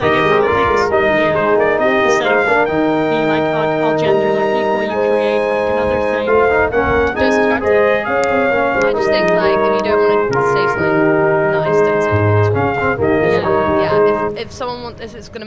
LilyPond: <<
  \new Staff \with { instrumentName = "trumpet" } { \time 4/4 \tempo 4 = 134 dis''4 d''4 dis''4 c''8 d''8 | dis''4 f''4 g''2~ | g''4 ais''2 gis''4~ | gis''2 f''4 fis''4 |
gis''4 dis''4 f''2 | dis''4 cis''4 c''4 ais'4~ | ais'2 c''2 | f''4 dis''4 cis''4 c''4 | }
  \new Staff \with { instrumentName = "horn" } { \time 4/4 ais'2. gis'4 | g'4 c''8 ais'2~ ais'8~ | ais'2. c''4~ | c''2. ais'4 |
gis'4 c''4 cis''4. c''8 | ais'8 gis'8 ais'4 gis'2 | g'2 gis'2~ | gis'4 g'8 gis'8 ais'8 g'8 gis'4 | }
  \new Staff \with { instrumentName = "trombone" } { \time 4/4 g'4 f'4 dis'2~ | dis'4. d'8 dis'2~ | dis'1~ | dis'2 f'8 dis'8 cis'4 |
dis'4 gis'2 cis'4 | dis'2. f'4 | dis'1 | cis'8 c'8 ais4 dis'2 | }
  \new Staff \with { instrumentName = "tuba" } { \time 4/4 dis8 gis8 ais8 gis8 g8 dis8 gis8 ais8 | c'8 ais8 gis8 ais8 dis2~ | dis4 g2 gis4~ | gis2 a4 ais4 |
c'4 gis4 cis'8 c'8 ais8 gis8 | g8 f8 g4 gis4 cis4 | dis2 gis4 gis,4 | cis4 dis8 f8 g8 dis8 gis4 | }
>>